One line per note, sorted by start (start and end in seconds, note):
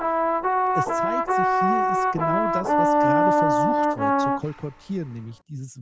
0.00 0.43 E4
0.43 0.87 F#4
0.88 1.27 E4
1.27 2.16 F#4
2.20 2.64 E4
2.67 3.97 D4
3.97 4.41 C#4